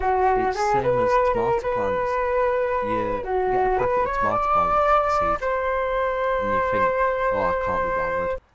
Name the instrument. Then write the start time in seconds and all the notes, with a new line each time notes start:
flute
0.00 F#4
0.54 G#4
0.82 B4
1.34 A#4
1.62 B4
3.24 F#4
3.78 B4
4.05 C#5
4.29 D5
5.41 C5